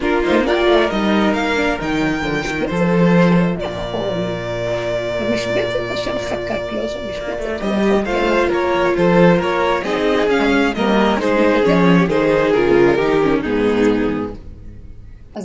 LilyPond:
<<
  \new Staff \with { instrumentName = "violin" } { \time 4/4 \tempo 4 = 134 ais'8 c''8 d''4 dis''4 f''4 | g''2 c''2 | d''1~ | d''1~ |
d''4 dis''4 f''4 cis''4 | c''4 cis''4 dis''4 f''4 | dis''4 c''4 cis''4 c''4 | ais'2 gis'2 | }
  \new Staff \with { instrumentName = "violin" } { \time 4/4 f'4 ais'2.~ | ais'2 a'2 | ais'1~ | ais'1~ |
ais'2 c''4 ais'4 | a'4 ais'4 gis'2 | ais'4 gis'4.~ gis'16 g'16 gis'4~ | gis'4 g'4 dis'2 | }
  \new Staff \with { instrumentName = "viola" } { \time 4/4 d'8 dis'8 f'4 dis'4. d'8 | dis'4 f'2.~ | f'1~ | f'1~ |
f'4 g'4 f'2~ | f'2 dis'4 cis'4 | ais4 dis'4 cis'4 dis'4 | f'4 dis'8 cis'8 b2 | }
  \new Staff \with { instrumentName = "cello" } { \time 4/4 ais4. a8 g4 ais4 | dis4 d8 dis8 f2 | ais,1~ | ais,1 |
ais8 a8 g4 a4 ais4 | f4 ais4 c'4 cis'4 | g4 gis4 f4 dis4 | cis4 dis4 gis,2 | }
>>